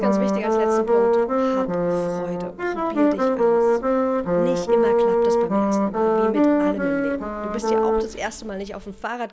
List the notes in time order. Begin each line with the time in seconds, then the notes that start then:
0.00 G3
0.41 A3
0.86 A#3
1.27 C4
1.67 F3
2.58 F4
2.75 E4
2.94 D4
3.17 C4
3.37 A#3
3.81 C4
4.24 F3
4.66 A#3
5.48 G3
5.92 A3
6.33 D4
6.76 C#4
7.19 G#3
7.61 A3